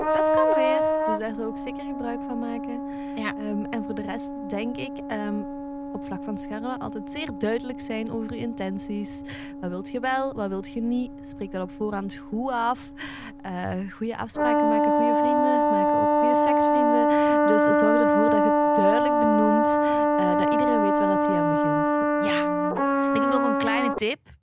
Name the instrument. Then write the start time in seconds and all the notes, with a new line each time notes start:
trombone
0.00 D#4
1.19 C#4
14.35 D4
22.77 C#4